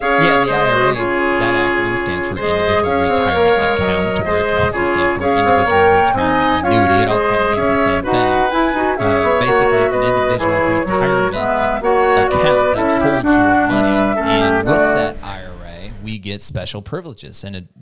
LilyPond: <<
  \new Staff \with { instrumentName = "flute" } { \time 4/4 \tempo 4 = 127 f''4 dis''4 cis''2~ | cis''4 dis''4 f''2 | dis''2 cis''4 f''4 | g''4 gis''4 f''4 dis''4 |
e''4 fis''4 gis''4 e''4 | fis''8 e''8 dis''4 cis''2 | e''4 fis''4 d''4 e''4 | fis''4 e''2 d''4 | }
  \new Staff \with { instrumentName = "oboe" } { \time 4/4 cis''4 c''4 gis'2~ | gis'4 c''4 cis''2~ | cis''4 c''4 gis'4 cis''4~ | cis''4 dis''4 cis''4 c''4 |
cis''4 b'2 cis''4~ | cis''4 b'4 gis'4 ais'4 | b'4 cis''4 b'4 a'8 g'8 | fis'4 b'4 a'8 g'8 fis'4 | }
  \new Staff \with { instrumentName = "clarinet" } { \time 4/4 gis'4. fis'8 f'2~ | f'4 gis'2 ais'4~ | ais'4 gis'4 f'4 gis'4 | ais'4 dis'4 f'8 fis'8 gis'4~ |
gis'4 fis'4 e'8 fis'8 gis'4 | fis'2 e'4 fis'4 | b4 fis'2 e'4 | d'2 cis'4 a4 | }
  \new Staff \with { instrumentName = "bassoon" } { \time 4/4 cis'4 gis4 cis2~ | cis4 gis4 cis'8 c'8 ais8 gis8 | fis4 gis4 cis4 cis'8 c'8 | ais4 c'4 cis'4 gis4 |
cis'4 dis'4 e'8 dis'8 cis'8 b8 | ais4 b4 e4 fis4 | gis4 ais4 b4 cis'4 | d'4 g4 a4 d4 | }
>>